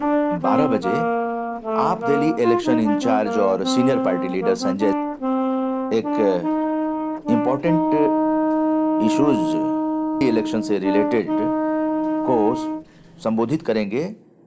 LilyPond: \new Staff \with { instrumentName = "saxophone" } { \time 4/4 \tempo 4 = 150 d'4 c'4 ais2 | a4 ais4 f'8 dis'8 d'8 c'8 | ais4 c'2 ais8 c'8 | d'4 c'2 d'4 |
dis'2 d'4 dis'4~ | dis'1~ | dis'2. d'4 | dis'1 | }